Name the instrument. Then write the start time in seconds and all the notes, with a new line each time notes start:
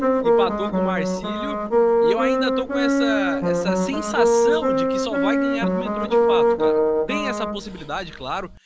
bassoon
0.00 C4
0.23 A#3
0.47 G#3
0.71 F#3
1.22 G#3
1.69 A#3
2.16 C4
2.68 C#4
3.41 F3
3.65 F#3
3.90 G#3
4.14 A#3
4.60 C4
5.10 C#4
5.61 F#3
5.83 G#3
6.09 A#3
6.57 D#3
7.08 G#3